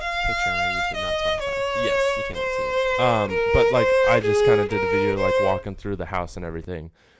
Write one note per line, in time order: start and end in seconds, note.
0.00 0.93 F5
0.93 1.39 D#5
1.39 2.33 C#5
2.34 3.27 C5
3.29 3.74 A#4
3.74 4.21 C5
4.22 4.69 G#4
4.69 5.16 A#4
5.16 5.63 C5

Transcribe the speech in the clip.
picture on our YouTube, not Spotify. yes. You can't want to see it. Um, but like I just kind of did a video like walking through the house and everything,